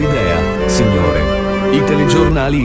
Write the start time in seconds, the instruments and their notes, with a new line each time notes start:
0.00 cello A3, viola A4, violin C5 E5
0.31 cello G3
0.58 cello F#3, violin D5
0.87 cello D3
1.17 cello G3, viola G4
1.74 violin B4
2.03 viola F4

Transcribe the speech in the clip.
idea, signore. I telegiornali